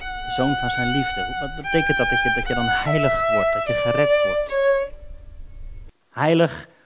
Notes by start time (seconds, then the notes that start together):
0.00 F#5
1.63 G5
2.46 F#5
2.86 E5
3.66 D5
4.49 C#5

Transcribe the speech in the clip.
de zoon van zijn liefde. Wat betekent dat? Dat je, dat je dan heilig wordt, dat je gered wordt. Heilig